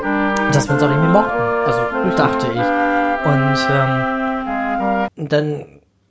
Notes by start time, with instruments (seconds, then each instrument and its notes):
0.00 bassoon G3, clarinet D4, oboe G4, flute A#4
0.34 clarinet D#4
0.65 bassoon A3, clarinet D4, oboe F4, flute C5
0.96 clarinet C4
1.25 clarinet A#3, bassoon A#3, flute D5
1.90 bassoon A3, clarinet C4, flute C5
2.54 bassoon B3, clarinet D4, oboe G4, flute F5
3.16 bassoon C4, clarinet C4, flute E5
4.45 bassoon G#3, oboe G#4, flute F5
4.78 bassoon G3, oboe A#4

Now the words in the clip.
dass wir uns auch irgendwie mochten. Also, Richtig. dachte ich. Und ähm, dann